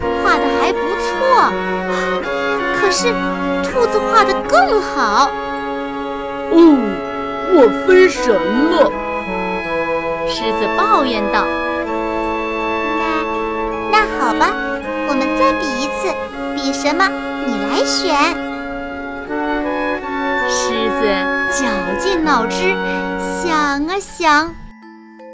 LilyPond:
<<
  \new Staff \with { instrumentName = "oboe" } { \time 4/4 \tempo 4 = 81 ais'4 cis''4. dis''8 f''8 fis''16 gis''16 | fis''8 f''8 dis''4 cis''2~ | cis''4 e''2 fis''4 | gis''2 a''4 gis''4 |
a''2~ a''8 gis''8 fis''4 | gis''2 f''2~ | f''2 fis''8 gis''8 a''4 | gis''2 fis''2 | }
  \new Staff \with { instrumentName = "saxophone" } { \time 4/4 f'4 ais'4. c''8 cis''4~ | cis''4 gis'2.~ | gis'2. b'4~ | b'8 a'8 b'4 cis''4 d''4 |
cis''1 | c''2 cis''2~ | cis''2 a'8 b'8 cis''4~ | cis''4. b'8 ais'2 | }
  \new Staff \with { instrumentName = "cello" } { \time 4/4 cis'4 f'4 fis'4 gis'8 f'8 | cis'4 c'4 cis'2~ | cis'2. dis'4 | e'1~ |
e'2. dis'8 cis'8 | dis'4 gis'2.~ | gis'2 fis'2~ | fis'4 f'4 cis'2 | }
  \new Staff \with { instrumentName = "bassoon" } { \time 4/4 ais4. gis8 fis4 cis4 | fis4 gis4 cis2~ | cis2 cis'4 b8 a8 | gis8 fis8 e4 a4 b4 |
a1 | gis2 cis'2~ | cis'2 d'4 cis'8 b8 | cis'4 cis4 fis2 | }
>>